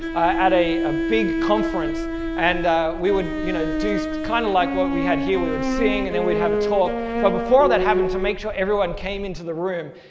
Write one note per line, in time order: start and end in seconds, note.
0.00 3.03 E4
3.03 4.55 D#4
4.58 5.32 C#4
5.32 6.08 C4
6.09 6.84 G#3
6.84 7.58 A#3
7.58 8.34 F#3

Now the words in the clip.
uh, at a, a, big conference and uh, we would you know do kind of like what we had here. We would sing and then we'd have a talk. But before that happened to make sure everyone came into the room